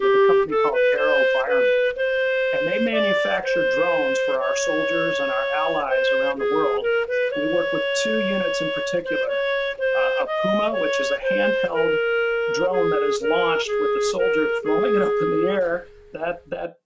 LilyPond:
\new Staff \with { instrumentName = "clarinet" } { \time 4/4 \tempo 4 = 123 g'4 a'8 b'8 c''4 b'4 | c''2 d''4 c''4~ | c''4 cis''2. | c''4 gis'4 ais'8 b'8 cis''4~ |
cis''2~ cis''8 c''8 cis''4 | c''4 dis''4 cis''4 c''4 | ais'2 gis'4 ais'4 | gis'4 ais'4 gis'2 | }